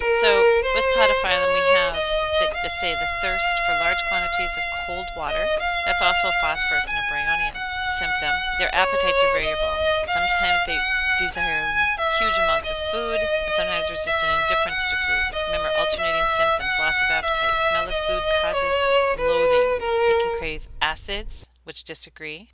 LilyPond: \new Staff \with { instrumentName = "violin" } { \time 4/4 \tempo 4 = 94 ais'4 c''4 cis''4 dis''4 | f''1~ | f''16 dis''8 f''4. fis''8 gis''4 fis''16~ | fis''4.~ fis''16 cis''4 dis''4 f''16~ |
f''8. fis''4 gis''4 e''4 dis''16~ | dis''2 e''4 fis''4 | dis''4 e''4 fis''4 e''4 | dis''4 cis''4 b'4 ais'4 | }